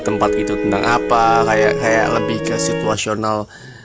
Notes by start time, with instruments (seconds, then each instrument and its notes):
0.00 tuba G#3, viola D#4, horn G#4, clarinet B4
0.65 tuba F#3
1.19 tuba E3, viola G#4, clarinet C#5
1.77 tuba D#3, viola B4
2.38 tuba E3, horn C#4, viola A#4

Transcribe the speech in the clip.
tempat itu tentang apa kayak kayak lebih ke situasional